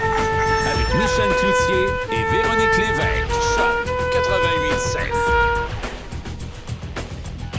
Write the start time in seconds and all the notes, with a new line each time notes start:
0.00 A4
0.90 B4
2.07 A4
3.28 A#4
3.85 B4
5.09 A#4